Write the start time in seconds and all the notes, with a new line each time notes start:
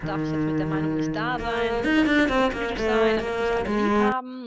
0.02 D#3
1.38 A#3
1.84 D#4
2.06 D4
2.28 C4
2.52 A#3
2.77 A3
3.19 A#3
3.66 G#3